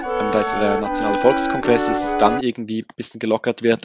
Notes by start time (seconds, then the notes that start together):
0.00 B3 A4 C#5 F#5
0.43 A3
0.82 B3 D4 B4 G5
1.19 C#4 E4
1.59 D4 F#4 A4 F#5
2.00 G#4 B4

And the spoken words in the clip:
da ist der Nationale Volkskongress, dass es dann irgendwie ein bisschen gelockert wird.